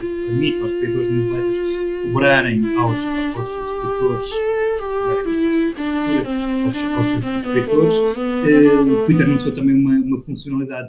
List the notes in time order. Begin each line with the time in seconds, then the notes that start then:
0.00 F4
2.63 E4
2.87 D4
3.36 G4
4.31 A4
4.79 G4
5.25 E4
5.77 D4
6.24 C4
6.73 D4
7.22 C4
7.44 B3
7.67 A3
8.14 B3
8.50 C4
8.64 D4
8.86 A3
9.11 B3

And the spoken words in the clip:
e que permite aos criadores de newsletters cobrarem aos, aos subscritores, cobrarem uma espécie de assinatura aos, aos seus subscritores. Eh, o Twitter anunciou também uma, uma funcionalidade